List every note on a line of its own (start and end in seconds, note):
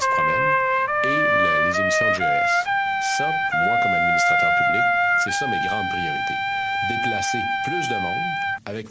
0.00 0.87 C5
0.87 1.73 D5
1.73 2.17 D#5
2.19 2.63 F5
2.65 3.51 G5
3.51 5.27 F5
5.27 8.58 G5